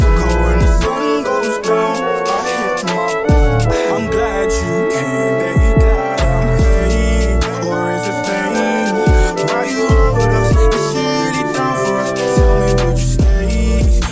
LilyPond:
<<
  \new Staff \with { instrumentName = "trumpet" } { \time 4/4 \tempo 4 = 148 b'2 cis''4 b'4 | cis''2 d''4 e''4 | fis''4 e''2.~ | e''1~ |
e''2. fis''4~ | fis''4 g''4 fis''4 e''4~ | e''4 d''4 cis''4 d''4~ | d''1 | }
  \new Staff \with { instrumentName = "horn" } { \time 4/4 gis'2 a'4 b'4 | a'4 cis''4 b'4 a'4~ | a'4 gis'4 a'2~ | a'1~ |
a'1~ | a'4 b'4 fis'4 b'4 | a'4 g'4 a'2 | fis'4 g'2. | }
  \new Staff \with { instrumentName = "trombone" } { \time 4/4 e'1 | cis'4 fis'2 e'4 | d'8 cis'8 b4 cis'2~ | cis'1~ |
cis'2. d'4~ | d'1 | cis'4 d'4 e'4 d'4~ | d'8 c'4. b2 | }
  \new Staff \with { instrumentName = "tuba" } { \time 4/4 e2 a4 gis4 | a4 ais4 b4 cis'4 | d'4 e'4 a2~ | a1~ |
a2. d'4 | cis'4 b4 a4 g4 | a4 ais4 a8 g8 fis8 e8 | d4 g2. | }
>>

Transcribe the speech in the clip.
Cause when the sun goes down, I hit my blunt. I'm glad you came, bet you glad I'm paid. Or is it fame? Why you owed us? Really down for us? Tell me, would you stay?